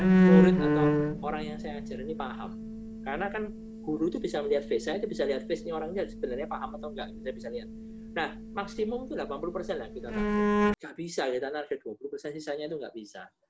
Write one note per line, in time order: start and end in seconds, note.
0.00 0.57 F#3
0.57 1.12 D3
1.12 10.17 A3
10.17 10.73 G#3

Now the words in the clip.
murid atau orang yang saya ajar ini paham. Karena kan guru itu bisa melihat face, saya itu bisa lihat face ini orangnya sebenarnya paham atau enggak, gitu. saya bisa lihat. Nah, maksimum itu 80% lah kita target. Gak bisa kita target 20% sisanya itu nggak bisa.